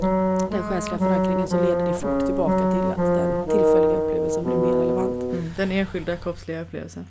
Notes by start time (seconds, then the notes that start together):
0.00 F#3
0.49 G#3
0.98 F#3
1.49 F3
2.00 C#3
2.45 F#3
2.96 F3
3.45 D#3
4.42 B2